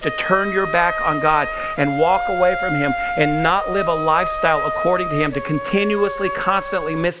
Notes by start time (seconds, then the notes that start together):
0.01 D#5
1.76 F5
3.53 D#5
5.31 C#5